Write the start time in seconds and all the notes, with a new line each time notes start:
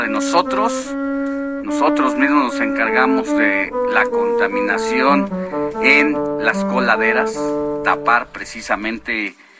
0.00 C#4
0.44 C4
0.83 C#4
1.66 D4
2.46 C#4
2.83 A3
3.25 D4
3.70 B3
4.09 A#3
4.49 B3
4.68 A3
5.07 G3
5.29 F#3
5.50 D3
5.73 A3
6.10 D3
6.51 G3
6.91 A3
7.33 D3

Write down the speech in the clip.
de nosotros, nosotros mismos nos encargamos de la contaminación en las coladeras, tapar precisamente